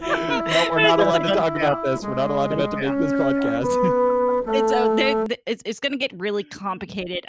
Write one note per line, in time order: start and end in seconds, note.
0.00 2.01 E4
2.01 2.82 G#3
2.83 3.61 C#4
3.61 4.42 B3
4.45 5.26 A3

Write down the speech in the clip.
no we're not allowed to talk about this we're not allowed to, to make this podcast and so there, it's, it's going to get really complicated.